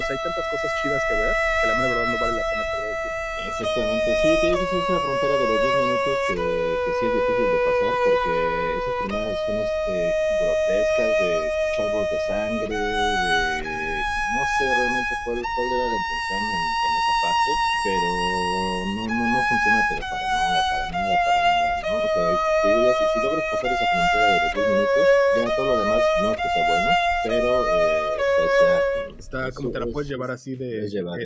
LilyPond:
\new Staff \with { instrumentName = "violin" } { \time 4/4 \tempo 4 = 66 e''1 | dis''4 cis''2 b'4~ | b'2 dis''2~ | dis''2 fis''4 gis''4~ |
gis''4 ais''2.~ | ais''4 gis''4 fis''4 f''4 | dis''2 f''4 cis''4 | dis''4 f''4 dis''4 cis''4 | }